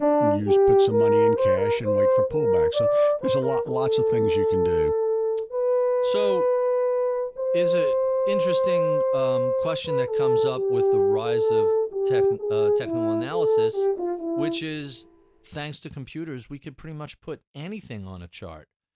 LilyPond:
\new Staff \with { instrumentName = "horn" } { \time 4/4 \tempo 4 = 131 d'4 g'4 ais'4 c''8 ais'8 | c''4 ais'4 d''4 c''8 ais'8 | a'1 | b'1 |
c''1~ | c''4. b'8 a'4 g'4~ | g'8 a'4. g'4 gis'4 | e'4 a'4 g'8 f'8 e'4 | }